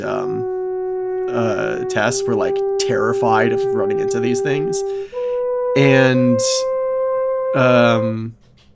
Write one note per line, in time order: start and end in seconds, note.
0.00 2.03 F#4
2.04 5.09 G4
5.12 6.12 B4
6.12 8.15 C5